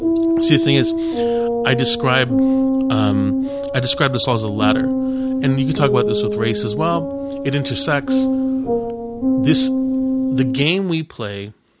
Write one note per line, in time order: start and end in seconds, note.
0.00 1.12 E4
1.12 2.28 A#3
2.29 3.42 C4
3.42 4.57 C#4
4.59 5.74 C4
5.75 6.91 G#3
6.91 8.06 C#4
8.06 8.64 C4
8.65 9.20 A#3
9.20 10.63 C4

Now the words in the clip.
See, the thing is, I describe um, I describe this all as a ladder, and you can talk about this with race as well. It intersects. This the game we play